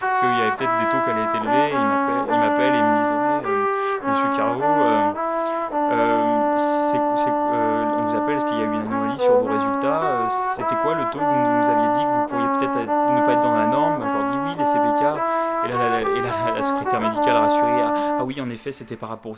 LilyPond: \new Staff \with { instrumentName = "trombone" } { \time 4/4 \tempo 4 = 105 fis'4 e'4. d'8 cis'4 | d'2 g'4 cis'4 | d'4 e'4 d'2~ | d'2.~ d'8 cis'8 |
b8 cis'4 fis'4 e'4 d'8~ | d'4. cis'4 d'4.~ | d'8 cis'4 d'4 e'4 fis'8 | g'8 e'8 cis'8 fis'16 e'16 d'2 | }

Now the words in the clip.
qu'il y avait peut-être des taux qui allaient être élevés. Ils m'appellent et ils me disent Ouais, monsieur Carvo, euh, euh, on vous appelle parce qu'il y a eu une anomalie sur vos résultats? Euh, c'était quoi le taux que vous nous aviez dit que vous pourriez peut-être ne pas être dans la norme? Je leur dis oui, les CPK. Et là, la, secrétaire médicale rassurée ah, ah, oui, en effet, c'était par rapport au